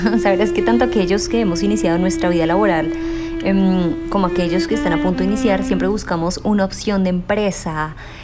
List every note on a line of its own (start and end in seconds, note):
0.00 1.28 F4
1.28 4.27 E4
4.27 4.47 F4
4.47 4.69 E4
4.69 5.11 D4
5.12 5.97 C4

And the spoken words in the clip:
sabrás que tanto aquellos que hemos iniciado nuestra vida laboral Em, como aquellos que están a punto de iniciar, siempre buscamos una opción de empresa